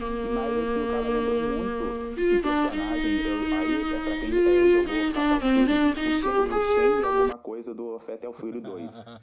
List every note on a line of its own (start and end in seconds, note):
0.00 2.16 A#3
2.17 2.43 F4
2.43 2.70 D4
2.72 4.31 D#4
4.31 4.86 F4
4.86 5.13 D#4
5.15 5.41 D4
5.41 5.66 C4
5.66 5.93 D4
5.96 6.22 D#4
6.22 6.49 G4
6.51 7.03 G#4
7.03 7.30 G4